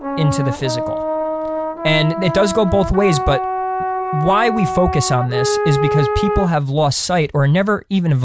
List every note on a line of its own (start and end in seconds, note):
0.00 0.59 C#4
0.59 1.76 D#4
1.76 2.93 E4
2.93 5.28 F#4
5.29 6.47 G#4